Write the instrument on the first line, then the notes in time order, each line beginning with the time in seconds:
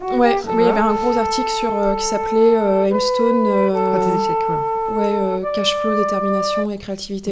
saxophone
0.00 F#4
0.21 G4
0.45 A4
2.89 B4
3.71 A4
5.41 D5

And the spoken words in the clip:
Ouais, oui, il y va avait un gros article sur, euh, qui s'appelait euh, euh, Enfin ouais. ouais, euh, cash flow, détermination et créativité.